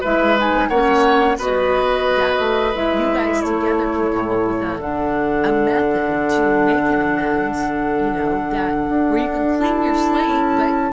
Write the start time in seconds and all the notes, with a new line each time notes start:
0.00 G#3 E4 B4 E5
0.37 D#4 G#5
0.68 A#3 C#4 C#5 F#5
1.37 B3 F#4 B4 D#5
2.39 A3
2.74 G#3 E4 E5
3.40 A3 A4 C#5
4.11 A2
4.78 D3 D4 F#5
8.89 D4
9.59 E4 A5
10.26 C#4